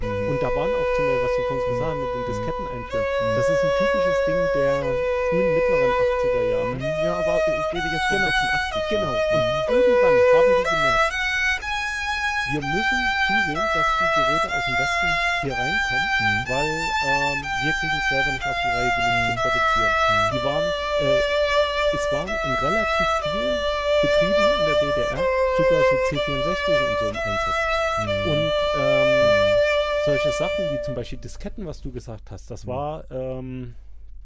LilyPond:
\new Staff \with { instrumentName = "violin" } { \time 4/4 \tempo 4 = 62 b'2. cis''4~ | cis''4 b'2 dis''4 | fis''4 dis''4 b'4 e''8 fis''8 | gis''4 g''4 e''4 f''4 |
g''4 a''4 g''4 f''4 | e''4 d''2 e''4 | d''2 c''4 d''4 | e''4 d''2. | }